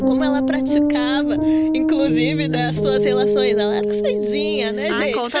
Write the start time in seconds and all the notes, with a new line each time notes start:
0.00 C4
0.67 D4
1.37 D#4
2.06 D#3
2.75 G#3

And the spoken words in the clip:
como ela praticava, inclusive, das suas relações. Ela era saidinha, né, ah, gente? conta